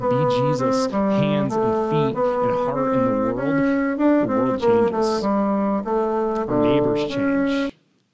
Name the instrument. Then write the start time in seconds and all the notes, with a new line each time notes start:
bassoon
0.00 B3
0.58 C4
0.91 G3
1.49 A3
2.14 B3
2.73 C4
3.35 C#4
3.97 D4
4.27 C4
4.60 A#3
4.91 A3
5.21 G3
5.84 A3
6.47 D3
7.08 C#4